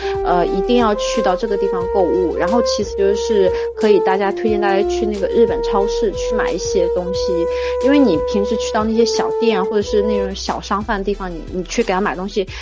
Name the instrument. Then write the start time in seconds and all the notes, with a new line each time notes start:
horn
0.00 G4
0.92 C5
1.41 A#4
2.34 C5
2.83 A#4
3.74 A4
4.23 F4
5.15 A#4
6.09 B4
6.56 A#4
7.01 B4
8.89 A4
9.84 B4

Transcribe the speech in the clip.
呃，一定要去到这个地方购物。然后其次就是可以大家推荐大家去那个日本超市去买一些东西，因为你平时去到那些小店，或者是那种小商贩的地方，你你去给他买东西，